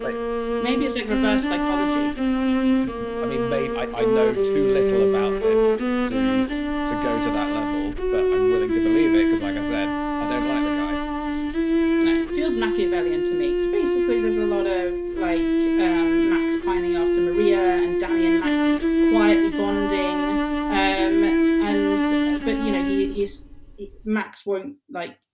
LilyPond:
\new Staff \with { instrumentName = "viola" } { \time 4/4 \tempo 4 = 83 ais4. c'8 d'4 c'4 | ais4. a8 g4. a8 | b8 c'8 d'2 fis'4 | e'4 d'2. |
e'4 f'2.~ | f'4 e'2 f'4~ | f'4 e'8 d'8 e'4 d'4~ | d'4 e'4 d'4 cis'4 | }